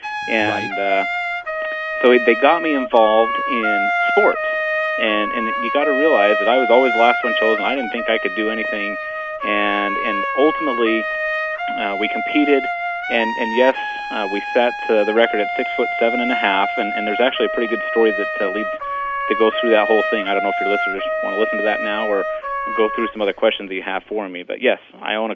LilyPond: \new Staff \with { instrumentName = "trumpet" } { \time 4/4 \tempo 4 = 83 gis''4 f''4 dis''2 | cis''4 f''4 dis''4 cis''4 | dis''4 f''4 dis''8 f''16 fis''16 dis''4~ | dis''4 cis''2 dis''4 |
f''2 fis''16 ais''8. gis''4~ | gis''4 f''2. | dis''2 cis''4 dis''4 | f''4 dis''2 cis''4 | }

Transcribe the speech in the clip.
and right. uh, so they got me involved in sports. And and you got to realize that I was always the last one chosen. I didn't think I could do anything, and and ultimately, uh, we competed and and yes, uh, we set uh, the record at six foot seven and a half, and, and there's actually a pretty good story that uh, leads that goes through that whole thing. I don't know if your listeners want to listen to that now or go through some other questions that you have for me, but yes, I own a